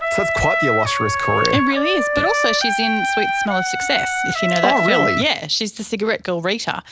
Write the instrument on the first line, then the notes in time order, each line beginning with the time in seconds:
trumpet
0.00 E5
0.85 C#5
1.75 D5
2.60 G5
3.48 F#5
4.34 E5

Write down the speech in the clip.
So that's quite the illustrious career. It really is. But also, she's in Sweet Smell of Success, if you know that Oh, film. really? Yeah, she's the cigarette girl Rita.